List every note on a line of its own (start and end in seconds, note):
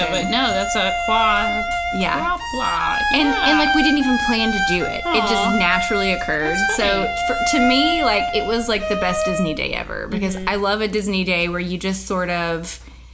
0.00 2.39 F5
2.39 2.79 A#5
2.80 3.19 G#5
3.19 3.99 G5
4.00 4.38 G#5
4.38 4.78 G5
4.79 6.39 F5
6.39 6.79 G5
6.79 8.79 F5
8.79 9.59 D#5